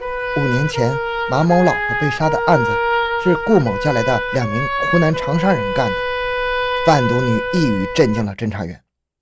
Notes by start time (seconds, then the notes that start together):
0.00 B4
0.73 A#4
1.48 G#4
2.21 A#4
3.64 B4
4.40 C#5
5.13 B4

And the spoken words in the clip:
五年前。马某老婆被杀的案子是顾某叫来的两名湖南长沙人干的。贩毒女一语震惊了侦查员